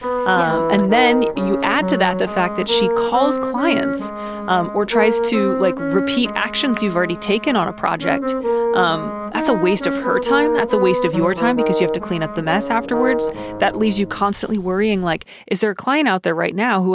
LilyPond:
\new Staff \with { instrumentName = "bassoon" } { \time 4/4 \tempo 4 = 135 b4 e4 dis4 cis4 | fis4 gis4 ais4 c'4 | cis'4 gis2 ais4 | c'4 cis'4 gis2~ |
gis2 cis'8 c'8 ais4 | gis4 dis'4 cis'8 b8 ais4 | b4 fis8 e8 dis4 gis4 | cis4 dis4 gis,2 | }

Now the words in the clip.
Um, And then you add to that the fact that she calls clients um, or tries to like repeat actions you've already taken on a project. Um, that's a waste of her time. That's a waste of your time because you have to clean up the mess afterwards. That leaves you constantly worrying like, is there a client out there right now who